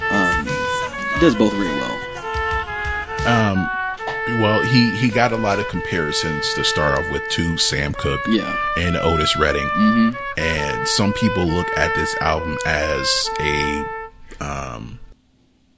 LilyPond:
\new Staff \with { instrumentName = "oboe" } { \time 4/4 \tempo 4 = 136 a'4 b'4 cis''4 b'4~ | b'4 a'4 gis'4 a'4 | fis'4 a'2~ a'8 b'16 cis''16 | b'4 a'2.~ |
a'2 cis''4 d''4 | e''4. d''4. cis''8 b'8 | a'4 b'4 a'2 | b'4 c''4 a'2 | }